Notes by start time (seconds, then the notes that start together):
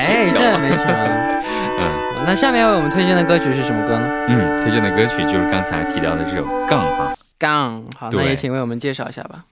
0.00 C#4 E4 A4 E5
0.71 D4 F#5
1.07 E4 G5
1.41 D#4 F#4 B4 A5
2.15 E4 G5
2.87 C#4 A4
3.56 D4 F#5
4.31 D3
5.01 D4
5.76 C#4
6.43 B3 B4 G5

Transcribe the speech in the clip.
哎，这没什么。嗯，那下面为我们推荐的歌曲是什么歌呢？嗯，推荐的歌曲就是刚才提到的这首《杠》哈，《杠》好，那也请为我们介绍一下吧。